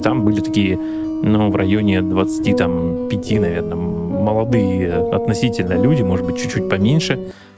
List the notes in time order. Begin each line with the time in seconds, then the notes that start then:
0.00 D#4
2.44 B3
3.29 G#3
4.09 C#4
4.49 B3
4.90 A#3
5.71 B3
6.53 F#3